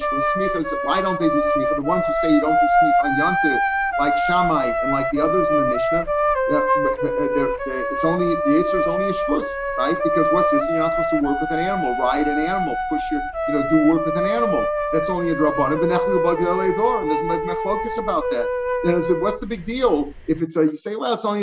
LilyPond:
\new Staff \with { instrumentName = "flute" } { \time 4/4 \tempo 4 = 99 d''4 cis''4 d''4 e''4 | f''4 g''4. f''4 e''8~ | e''8 d''4 e''8 d''8 c''4 b'8~ | b'8 cis''4 d''2 cis''8~ |
cis''8 d''4 e''4 fis''4.~ | fis''2 e''4 d''4~ | d''4 cis''4 b'4 a'4~ | a'2 b'2 | }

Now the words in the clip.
Smicha why don't they do smicha? The ones who say you don't do smicha on Yontif, like Shammai and like the others in the Mishnah, uh, they're- they're- it's only the answer is only a shvus, right? Because what's this? You're not supposed to work with an animal, ride an animal, push your, you know, do work with an animal. That's only a drabanan. And there's a mechlokus about that. And I said, what's the big deal if it's a, you say, well, it's only